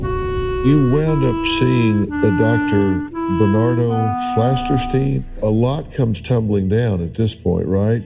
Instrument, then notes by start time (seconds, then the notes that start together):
clarinet
0.00 F#4
1.03 E4
2.07 D4
3.11 E4
3.85 B3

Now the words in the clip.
You wound up seeing a Dr. Bernardo Flasterstein. A lot comes tumbling down at this point, right?